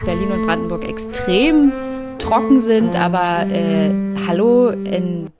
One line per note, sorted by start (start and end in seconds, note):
0.01 1.11 A3
1.11 1.64 B3
1.64 2.20 C4
2.23 2.79 A3
2.81 3.34 F3
3.34 5.27 G3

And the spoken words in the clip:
Berlin und Brandenburg extrem trocken sind, aber äh, hallo, in